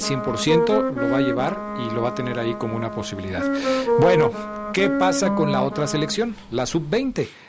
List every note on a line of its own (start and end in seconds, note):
0.00 0.46 G#3
0.46 0.68 A#3
0.68 0.92 C4
0.95 1.37 C#4
1.37 3.34 G#3
3.36 3.59 C#4
3.63 3.85 C4
3.85 4.31 A#3
4.31 4.75 G#3
4.75 5.22 C#4
5.22 5.68 G3
5.69 6.15 G#3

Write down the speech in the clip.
100%, lo va a llevar y lo va a tener ahí como una posibilidad. Bueno, ¿qué pasa con la otra selección? La sub-20.